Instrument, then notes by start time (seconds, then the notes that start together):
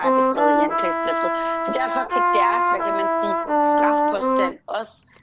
trombone
0.02 C4
0.35 D4
0.69 E4
2.09 F4
2.78 E4
3.47 D4
4.18 C4